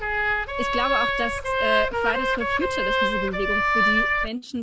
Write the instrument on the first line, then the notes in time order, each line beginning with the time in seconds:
oboe
0.00 G#4
0.47 C#5
1.44 C5
1.92 A#4
2.13 C5
2.39 C#5
2.60 C5
3.32 D5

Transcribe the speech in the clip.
ich glaube auch, dass äh, Fridays for Future, dass diese Bewegung für die Menschen,